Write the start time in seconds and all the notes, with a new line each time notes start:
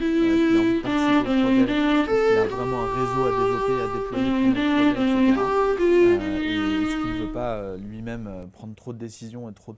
0.00 E4
0.85 D4
1.24 C4
1.68 D4
2.07 A4
2.49 G4
4.12 C4
4.55 D4
4.95 C4
5.36 G4
5.78 F4
6.19 D#4